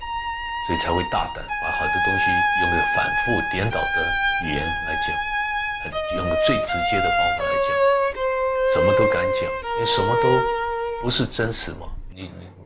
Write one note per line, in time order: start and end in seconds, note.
0.00 1.48 A#5
1.48 3.70 G#5
3.70 4.43 G5
4.43 5.91 G#5
5.92 6.66 D#5
6.67 7.39 F5
7.39 8.13 C#5
8.15 9.62 C5
9.62 11.10 A#4